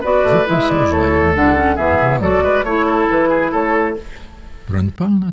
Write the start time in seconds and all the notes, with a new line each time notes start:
0.00 B3 F#4 B4 D5
0.23 A3
0.45 G#3 E4 E5
0.69 D5
0.90 A3 A4 C#5
1.33 D3 D4 F#5
1.54 C#4
1.75 E3 B3 G#4 E5
2.20 F#3 F#4 A4 D5
2.41 G#3 B4
2.63 A3 E4 C#5
2.85 A4
3.10 E3 B4
3.29 G#4
3.51 A3 A4 C#5